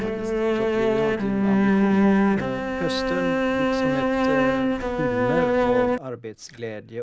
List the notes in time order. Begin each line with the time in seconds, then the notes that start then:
0.00 A3
1.18 G3
2.39 C4
4.81 B3